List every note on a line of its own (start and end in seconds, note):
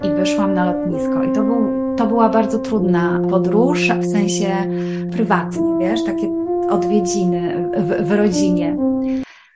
0.00 0.91 D4
0.91 2.76 C4
2.77 5.53 F3
5.55 6.45 E4
6.45 8.30 F4
8.32 8.77 D4
8.77 9.23 C4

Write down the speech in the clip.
i wyszłam na lotnisko. I to, był, to była bardzo trudna podróż, w sensie prywatnie, wiesz, takie odwiedziny w, w rodzinie.